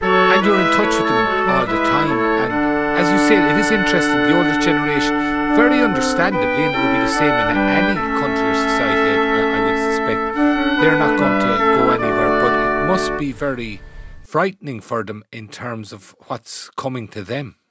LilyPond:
<<
  \new Staff \with { instrumentName = "oboe" } { \time 4/4 \tempo 4 = 145 cis''4 e''4 cis''4. d''8 | e''4 cis''4 fis''2~ | fis''1~ | fis''2.~ fis''16 g''8.~ |
g''4~ g''16 fis''4 g''4 e''8.~ | e''1~ | e''4 fis''2 e''4~ | e''4 d''2. | }
  \new Staff \with { instrumentName = "trumpet" } { \time 4/4 a'4 b'4. a'4. | b'4 a'2.~ | a'1~ | a'2.~ a'16 b'8.~ |
b'16 a'2 b'4 a'8.~ | a'1~ | a'2 b'2 | a'8 e'8 fis'2. | }
  \new Staff \with { instrumentName = "clarinet" } { \time 4/4 fis'4 e'2 fis'4 | e'2 d'2~ | d'1~ | d'1~ |
d'16 e'4 d'2 cis'8.~ | cis'1~ | cis'4 d'2. | cis'4 a2. | }
  \new Staff \with { instrumentName = "bassoon" } { \time 4/4 fis4 gis4 a4 gis8 fis8 | gis4 a4 d2~ | d1~ | d4~ d16 d'4 c'4 b8.~ |
b16 cis'4 d'4 g4 a8.~ | a1~ | a4 d'8 cis'8 b8 a8 g4 | a4 d2. | }
>>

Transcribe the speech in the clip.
and you're in touch with them all the time and as you said, it is interesting. The older generation, very understandably, and it would be the same in any country or society, I, I would suspect, they're not going to go anywhere. But it must be very frightening for them in terms of what's coming to them.